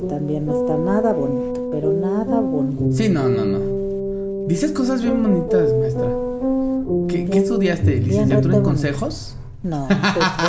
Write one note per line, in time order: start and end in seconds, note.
0.00 0.46 F#3
0.47 1.82 B3
1.82 2.26 G3
2.26 2.72 C4
2.78 3.18 C3
3.18 5.02 G3
5.05 5.25 C4
5.25 5.47 B3
5.47 5.93 A3
5.95 6.40 B3
6.40 6.86 C4
6.87 7.29 F3
7.29 7.75 G3
7.80 8.23 G2
8.23 8.69 C3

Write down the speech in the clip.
también no está nada bonito, pero nada bonito. Sí, no, no, no. Dices cosas bien bonitas, maestra. ¿Qué, ¿qué estudiaste? ¿Licenciatura en bonito. consejos? No,